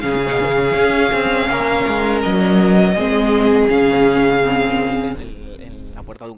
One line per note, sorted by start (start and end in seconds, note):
0.00 0.74 C#3
0.00 2.94 C#4
0.00 1.50 G#4
0.00 2.20 F5
0.74 1.11 C#4
1.12 1.48 C4
1.48 1.85 A#3
1.48 2.94 A#4
1.87 2.24 G#3
2.22 2.95 F#3
2.22 3.68 D#5
2.94 3.68 G#3
2.94 3.68 C4
2.94 5.13 G#4
3.68 5.16 C#3
3.68 4.41 C#4
3.68 5.15 F5
4.43 5.16 C4